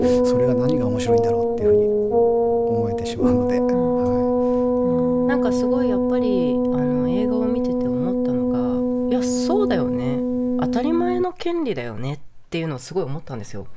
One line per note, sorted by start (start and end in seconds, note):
0.00 1.05 B3
1.05 1.58 A#3
1.58 2.10 G#3
2.10 3.17 A#3
3.21 11.24 B3